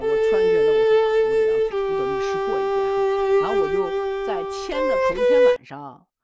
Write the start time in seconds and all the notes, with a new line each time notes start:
0.00 A4
1.71 G4
4.72 C5
5.17 B4